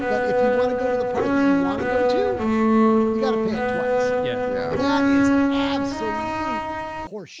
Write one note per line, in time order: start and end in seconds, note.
0.00 1.18 B3
1.20 1.79 C#4
1.80 2.39 B3
2.39 3.55 A3
3.55 4.72 B3
4.75 5.91 C#4
5.91 7.07 D#4